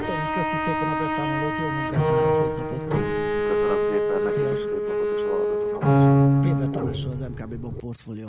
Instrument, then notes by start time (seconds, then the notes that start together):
double bass
0.00 D#4
1.95 D#3
2.93 G#3
5.82 C#3